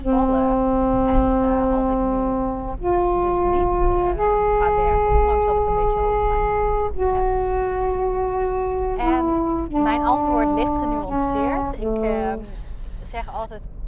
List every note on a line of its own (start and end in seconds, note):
0.00 2.76 C4
2.78 4.14 F4
4.14 6.90 G#4
6.93 8.98 F#4
8.98 9.67 E4
9.67 11.04 D4
11.04 11.73 C#4
11.74 12.43 A3